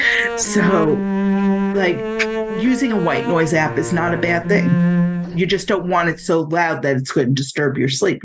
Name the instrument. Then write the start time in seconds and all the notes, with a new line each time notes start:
cello
0.00 A#3
0.45 G#3
0.87 G3
1.76 A3
2.66 A#3
3.53 A#2
4.43 F3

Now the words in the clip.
So, like, using a white noise app is not a bad thing. You just don't want it so loud that it's going to disturb your sleep.